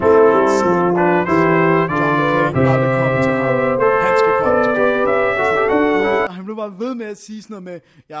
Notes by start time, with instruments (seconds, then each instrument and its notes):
0.00 tuba A3, trombone C4, horn E4, trumpet A4
0.32 tuba G3
0.63 tuba F3, horn F4
0.95 trombone D4, trumpet B4
1.25 tuba E3, trombone E4, horn G4, trumpet C5
1.88 tuba D3, trombone F4, horn A4, trumpet D5
2.19 horn B4
2.53 tuba C3, trombone G4, horn C5, trumpet E5
3.16 tuba C4
3.46 tuba B3
3.77 tuba A3, trombone A4, trumpet C5
4.44 tuba B3, trumpet D5
4.73 trombone G4, horn B4
5.03 tuba C#4, trumpet E5
5.36 trombone F#4, horn A4
5.55 trombone G4
5.68 tuba D4, trombone F#4, trumpet F#5
6.00 tuba C#4, trombone E4